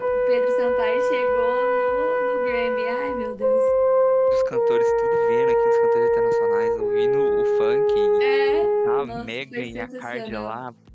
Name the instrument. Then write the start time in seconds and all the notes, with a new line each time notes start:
horn
0.00 B4
3.40 C5
4.53 A#4
6.78 G#4